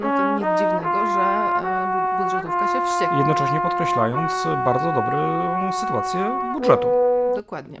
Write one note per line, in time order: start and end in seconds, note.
0.02 0.41 C#4
0.41 0.82 D#4
0.83 1.63 F4
1.63 2.45 F#4
2.45 4.09 F4
4.13 6.58 F#4
6.58 7.40 B3